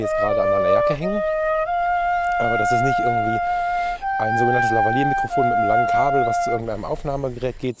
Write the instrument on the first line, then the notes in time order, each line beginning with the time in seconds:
flute
0.00 D#5
0.28 D5
1.00 D#5
1.65 F5
4.00 G5
5.28 F5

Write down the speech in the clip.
jetzt gerade an meiner Jacke hängen, aber das ist nicht irgendwie ein sogenanntes Lavalier-Mikrofon mit einem langen Kabel, was zu irgendeinem Aufnahmegerät geht,